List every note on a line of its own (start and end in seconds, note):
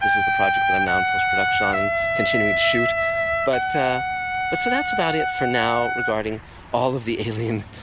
0.00 0.87 G5
0.87 1.73 F#5
1.73 3.49 E5
3.51 6.16 F#5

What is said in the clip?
This is the project that I'm now in post production on and continuing to shoot, but. Uh, but so that's about it for now regarding all of the Alien